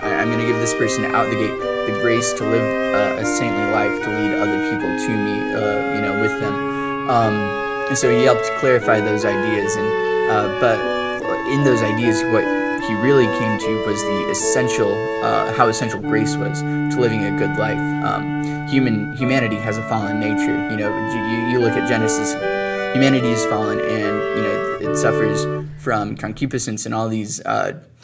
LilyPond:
<<
  \new Staff \with { instrumentName = "trumpet" } { \time 4/4 \tempo 4 = 75 dis''2 d''4 dis''4 | f''4 fis''4 gis''4 f''4 | cis''4 gis''4 e''4 fis''8 gis''8 | a''4 gis''4 a''4 gis''4 |
a''4 b''4 a''2 | fis''1 | e''4 fis''4 a''4 g''8 fis''8 | g''8 fis''8 e''8 d''8 e''4 d''4 | }
  \new Staff \with { instrumentName = "violin" } { \time 4/4 ais'4 c''4 d''4 c''4 | ais'2 gis'2~ | gis'4 cis''2 b'4 | a'4 d''4 cis''4 b'4 |
cis''4 d''4 cis''2 | a'1~ | a'2. d''4~ | d''2 cis''4 a'4 | }
  \new Staff \with { instrumentName = "clarinet" } { \time 4/4 g'1 | f'4 dis'2 cis'4~ | cis'4 gis'4 a'4 dis'8 f'8 | fis'2 e'2~ |
e'1 | d'1 | a4 d'4 e'4 d'4 | b'4 e'8 fis'8 g'4 fis'4 | }
  \new Staff \with { instrumentName = "tuba" } { \time 4/4 dis'4 c'4 b4 c'4 | d'4 dis'4 c'4 cis'4 | cis4 cis'4 a4 gis4 | fis4 cis'8 b8 cis'8 d'8 e'8 d'8 |
cis'8 b8 a8 gis8 a2 | d1 | cis'4 d'4 cis'4 b8 a8 | g4 a2 d4 | }
>>